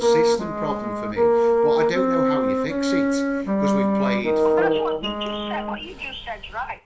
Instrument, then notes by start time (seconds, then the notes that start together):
bassoon
0.00 A#3
0.38 G#3
1.15 A#3
1.92 C4
2.67 C#4
3.45 G3
4.22 D#3
5.01 G#3